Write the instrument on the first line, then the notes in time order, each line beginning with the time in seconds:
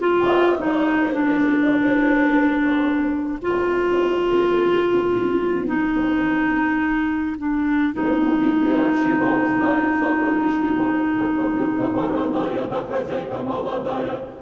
clarinet
0.00 F4
0.58 D#4
1.12 D4
3.41 F4
5.66 D#4
7.37 D4
7.93 D#4